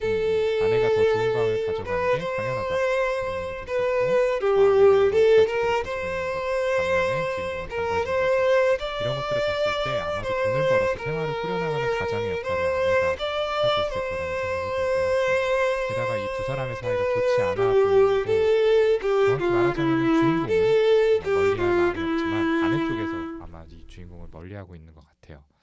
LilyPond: \new Staff \with { instrumentName = "violin" } { \time 4/4 \tempo 4 = 82 a'2~ a'8 b'8 c''4~ | c''4 b'4 g'4 a'8 ais'8 | c''2~ c''8 ais'8 c''4 | d''2 c''4 ais'4~ |
ais'4 c''4 d''4 c''4~ | c''2. b'4 | g'4 a'4 g'8 f'8 e'4 | a'4 g'8 f'8 e'2 | }